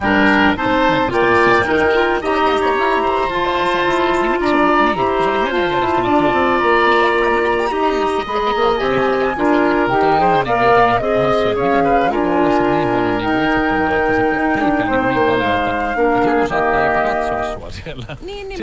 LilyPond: <<
  \new Staff \with { instrumentName = "flute" } { \time 4/4 \tempo 4 = 109 g''4 a''4 g''2 | ais''2 a''2 | ais''2 a''2 | ais''2. b''8 ais''8 |
gis''2 g''4 f''4 | dis''4 f''4 gis''2 | g''1 | f''2 dis''2 | }
  \new Staff \with { instrumentName = "oboe" } { \time 4/4 ais'4 c''4 d''4 ais'4 | dis''8. cis''8. c''2~ c''8 | d''4 c''2 d''4~ | d''2 dis''2~ |
dis''4 ais'4. c''8 d''4 | dis''4 cis''8 b'8 ais'2~ | ais'2. c''4~ | c''4 ais'8 gis'8 g'2 | }
  \new Staff \with { instrumentName = "clarinet" } { \time 4/4 d'4 dis'4 f'4 dis'8 f'8 | g'2 f'2~ | f'4 g'4 f'2~ | f'2 g'4 gis'4 |
g'4 f'4 g'8 gis'8 ais'4 | gis'2 f'2 | dis'1~ | dis'4 d'4 ais2 | }
  \new Staff \with { instrumentName = "bassoon" } { \time 4/4 g4 c'4 ais4 dis4 | dis'4 e'4 f'4 e'4 | d'4 e'4 f'8 e'8 d'8 c'8 | ais2 dis'4 gis8 ais8 |
c'4 d'4 dis'4 ais4 | c'4 cis'4 d'2 | dis'4 dis4 dis'8 d'8 c'8 ais8 | gis4 ais4 dis2 | }
>>